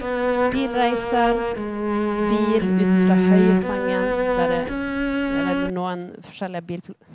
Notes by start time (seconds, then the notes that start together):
0.00 B3
0.53 A#3
1.55 G#3
2.61 F#3
3.62 B3
4.68 C#4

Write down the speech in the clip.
Bilreiser, bil ut fra Høyesangen, der det, eller det er noen forskjellige, bil,